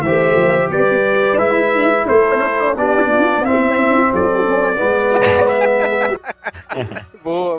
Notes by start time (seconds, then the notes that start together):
0.00 E3 G4 C5 E5
0.35 F3
0.70 G3 B4 D5
1.37 G#3 E4 E5
2.06 A3 A4 C5
2.76 B3 D4 G4 D5
3.09 F4
3.41 C4 E4 E5
4.12 F#3 A4 D5
4.75 G#3 B3 B4
5.48 E5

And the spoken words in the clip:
o droid, ela fica assim: se eu faço isso quando eu tô fodida, imagina quando eu tô boa, né? Boa,